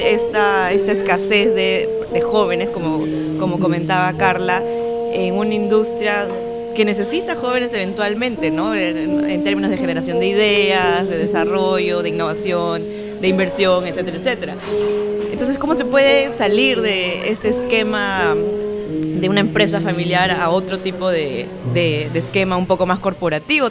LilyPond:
\new Staff \with { instrumentName = "tuba" } { \time 4/4 \tempo 4 = 86 ais8 a8 g4 a4 ais4 | dis2 ais2~ | ais1 | dis'4 d'4 c'8 ais8 gis8 g8 |
gis2. cis'4 | fis4 gis4 cis'8 b8 ais8 gis8 | fis4 b4 gis4 dis4 | e4 fis2 b,4 | }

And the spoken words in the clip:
esta, esta escasez de, jóvenes, como, como comentaba Carla, en una industria que necesita jóvenes eventualmente, ¿no? En, términos de generación de ideas, de desarrollo, de innovación, de inversión, etcétera, etcétera. Entonces, ¿cómo se puede salir de este esquema de una empresa familiar a otro tipo de, de, esquema un poco más corporativo?